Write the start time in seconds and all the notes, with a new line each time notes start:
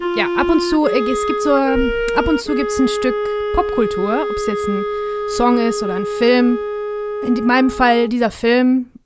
0.00 F4
0.81 G#4
1.63 A#4
2.45 G#4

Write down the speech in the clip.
ja, ab und zu, äh, es gibt so, ähm, ab und zu gibt es ein Stück Popkultur, ob es jetzt ein Song ist oder ein Film. In meinem Fall dieser Film,